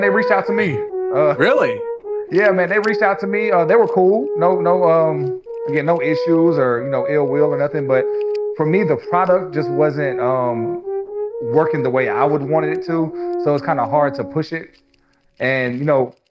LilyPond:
\new Staff \with { instrumentName = "horn" } { \time 4/4 \tempo 4 = 133 b'4 ais'8 gis'8 fis'4 b'4 | ais'8 gis'8 fis'4 gis'4 ais'4~ | ais'4 gis'2 fis'4 | ais'4 b'2 cis''4 |
b'4 gis'2 ais'4 | gis'8 fis'8 f'4 fis'4 f'4 | g'8 gis'8 ais'4. gis'4 fis'8~ | fis'8 f'16 dis'16 f'4 cis'2 | }